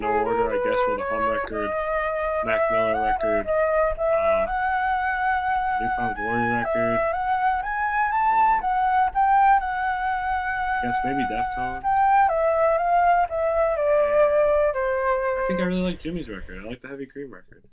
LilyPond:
\new Staff \with { instrumentName = "flute" } { \time 4/4 \tempo 4 = 122 gis'8 ais'8 b'4 cis''4 dis''4~ | dis''4 e''4 fis''8 e''8 dis''4 | e''4 fis''2.~ | fis''8 gis''4 e''4 fis''4 gis''8~ |
gis''8 a''4 fis''4 g''4 fis''8~ | fis''1 | g''4 e''4 f''4 e''4 | d''2 c''2 | }